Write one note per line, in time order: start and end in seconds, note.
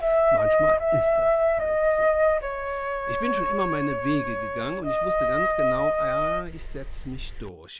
0.00 0.37 E5
0.37 0.78 D#5
0.79 1.59 E5
1.59 2.40 D#5
2.41 4.82 C#5
4.82 6.45 D#5